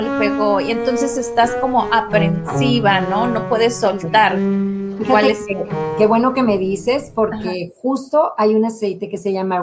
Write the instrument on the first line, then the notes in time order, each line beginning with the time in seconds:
double bass
0.00 C#4
0.71 A#3
1.45 B3
1.78 G#3
2.11 E3
2.51 C#3
2.87 F#3
4.27 G3
5.04 G#3
5.71 D#3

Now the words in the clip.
le pegó, y entonces estás como aprensiva, ¿no? No puedes soltar. Fíjate que, qué bueno que me dices, porque justo hay un aceite que se llama